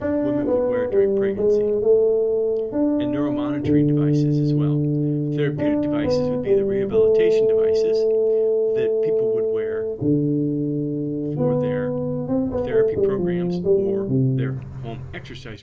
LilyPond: \new Staff \with { instrumentName = "tuba" } { \time 4/4 \tempo 4 = 132 d'4 b4 g4 gis4 | a2 d'2 | d1~ | d16 d'4 b4 g4 a8.~ |
a1~ | a2 d2~ | d4 b2 c'8 b8 | a8 g8 f4 g4 c4 | }